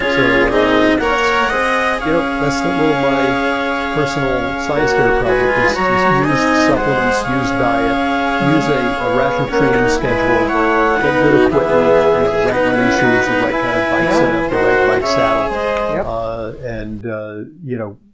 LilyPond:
<<
  \new Staff \with { instrumentName = "clarinet" } { \time 4/4 \tempo 4 = 120 cis''4 dis''4 fis''2 | f''1~ | f''4. fis''4 gis''4 ais''8~ | ais''8 gis''4 fis''4 f''4.~ |
f''2. fis''4 | gis''4 fis''2 e''4~ | e''4 fis''2 gis''4~ | gis''4 fis''4 e''4 dis''4 | }
  \new Staff \with { instrumentName = "viola" } { \time 4/4 gis'2 cis''4 dis''4 | cis''1~ | cis''2~ cis''8 b'4 cis''8~ | cis''8 dis''4 c''4 cis''4.~ |
cis''1 | b'4 cis''4 b'8 fis'8 gis'4~ | gis'4 b'2.~ | b'4 c''4 cis''4 c''4 | }
  \new Staff \with { instrumentName = "cello" } { \time 4/4 f'4 dis'4 ais'4 gis'4~ | gis'1~ | gis'4. fis'4. f'8 fis'8~ | fis'8 dis'4 gis'2~ gis'8~ |
gis'2. cis'8 dis'8 | e'2 dis'4 b4~ | b8 gis'8 dis'8 e'8 fis'8 dis'8 e'4~ | e'4 fis'4 gis'2 | }
  \new Staff \with { instrumentName = "bassoon" } { \time 4/4 cis'4 c'4 ais4 c'4 | cis'1~ | cis'4. ais4 gis4 fis8~ | fis8 c'4 gis4 cis'4.~ |
cis'2 b4 ais4 | gis4 a4 b4 e4~ | e4 b8 cis'8 dis'8 b8 e'4 | e4 dis4 cis4 gis4 | }
>>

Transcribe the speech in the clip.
So uh, That's great. you know, that's a little my personal science fair project is just use supplements, use diet, use a, a rational training schedule, get good equipment, you know, the right running shoes, the right kind of bike Yeah. setup, the right bike saddle, Yep. uh, and, uh, you know,